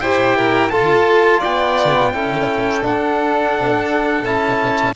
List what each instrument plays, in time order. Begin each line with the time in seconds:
0.00 cello E4, trombone G4, violin C5, trumpet G5
0.36 violin A#4
0.69 trombone F4, cello F4, violin A4, trumpet A5
1.39 cello B3, violin D5, trumpet G5
2.12 cello C#4, trombone E4, violin A4
2.80 trombone D4, cello D4, trumpet F#5
4.24 cello C#4, trombone E4, trumpet A5